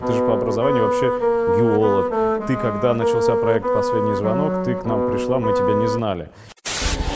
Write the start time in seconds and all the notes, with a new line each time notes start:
0.00 B2
0.60 B3
1.19 A#3
1.80 B3
2.10 A3
2.38 G#3
2.98 A#3
3.61 B3
4.22 F#3
4.83 B2
5.41 B3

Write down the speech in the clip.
Ты же по образованию вообще геолог. Ты, когда начался проект «Последний звонок», ты к нам пришла, мы тебя не знали.